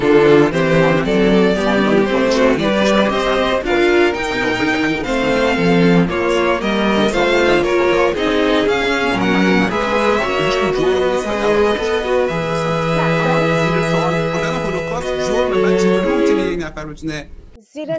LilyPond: <<
  \new Staff \with { instrumentName = "violin" } { \time 4/4 \tempo 4 = 116 a'4 c''4 d''2 | c''4 d''4 dis''4 f''4 | g''4.~ g''16 f''2 cis''16~ | cis''8. dis''4 f''4 cis''4 dis''16~ |
dis''8. f''4 fis''4 e''4~ e''16~ | e''8. dis''2. e''16~ | e''1~ | e''4 dis''4 cis''2 | }
  \new Staff \with { instrumentName = "violin" } { \time 4/4 f'4 g'4 a'4 g'4~ | g'8 fis'8 b'4 c''4 ais'4~ | ais'4.~ ais'16 c''4 a'4 f'16~ | f'8. ais'4 c''4 ais'4 gis'16~ |
gis'4.~ gis'16 ais'4 b'4 cis''16~ | cis''8. b'2.~ b'16~ | b'1~ | b'2 a'4 gis'4 | }
  \new Staff \with { instrumentName = "viola" } { \time 4/4 d'4 c'2 b4 | c'4 g'2 f'4 | dis'4.~ dis'16 c'2 ais16~ | ais4.~ ais16 f'2 dis'16~ |
dis'8. cis'2 gis'4 fis'16~ | fis'4.~ fis'16 gis'4 a'8 fis'8 gis'16~ | gis'1~ | gis'4 fis'2 e'4 | }
  \new Staff \with { instrumentName = "cello" } { \time 4/4 d4 e4 fis4 g4 | a4 g4 c'4 d'4 | dis'4.~ dis'16 a4 f4 ais16~ | ais8. g4 a4 ais4 c'16~ |
c'8. cis'4 fis4 gis4 ais16~ | ais8. b4 gis4 b4 e16~ | e1~ | e4 b4 fis4 cis'4 | }
>>